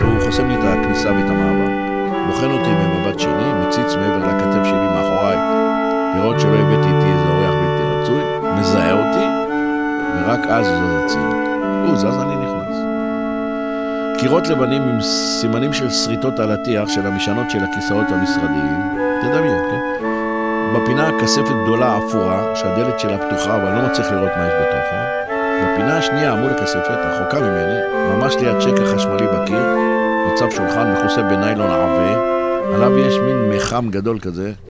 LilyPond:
<<
  \new Staff \with { instrumentName = "clarinet" } { \time 4/4 \tempo 4 = 57 b'2 cis''4 d''4 | e''2 d''2 | e''4 fis''2 e''4~ | e''1 |
fis''2 gis''4 a''4~ | a''4 e''4 fis''4 g''4 | a''8 g''8 fis''4 g''4 e''16 d''16 e''8 | f''16 a''8. g''4 e''4 d''4 | }
  \new Staff \with { instrumentName = "saxophone" } { \time 4/4 fis'4 g'2 a'4 | b'4 a'2.~ | a'2 b'2 | a'1~ |
a'2 b'4 cis''4~ | cis''2 d''2 | e''4 d''4. c''8 b'4 | c''4 d''4 c''2 | }
  \new Staff \with { instrumentName = "clarinet" } { \time 4/4 d'2 e'4 d'4~ | d'4 cis'4 fis'2 | cis'4 d'2. | cis'1 |
d'2. e'4~ | e'4 a'2 b'4 | a'2 g'2 | f'8 e'8 d'4 e'8 f'8 g'4 | }
  \new Staff \with { instrumentName = "double bass" } { \time 4/4 b8 a8 g4 fis8 e8 fis4 | g4 a4 d2 | a4 d'8 cis'8 b8 a8 g4 | a1 |
d'4 cis'4 b4 a4~ | a2 d'8 cis'8 b4 | cis'4 d'8 c'8 b8 a8 g4 | a4 b4 c'4 g4 | }
>>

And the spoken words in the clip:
הוא חוסם לי את הכניסה ואת המעבר. בוחן אותי במבט שני, מציץ מעבר לכתף שלי מאחוריי, לראות שלא הבאתי איתי איזה אורח בלתי רצוי, מזהה אותי, ורק אז הוא זז הצידה. הוא זז, אני נכנס. קירות לבנים עם סימנים של שריטות על הטיח של המשענות של הכיסאות המשרדיים, תדמיין, כן? בפינה כספת גדולה אפורה, שהדלת שלה פתוחה, אבל אני לא מצליח לראות מה יש בתוכו. בפינה השנייה, מול הכספת, רחוקה ממני, ממש ליד צ'ק החשמלי בקיר, ניצב שולחן מכוסה בניילון עבה, עליו יש מין מחם גדול כזה,